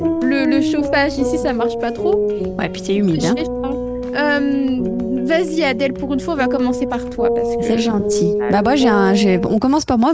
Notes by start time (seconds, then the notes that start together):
0.00 E4
0.36 D#4
0.77 C#4
1.18 B3
1.57 A#3
1.97 G#3
2.37 F#3
3.17 B3
4.78 F#3
6.36 B3
7.17 A#3
7.98 G#3
8.79 A#3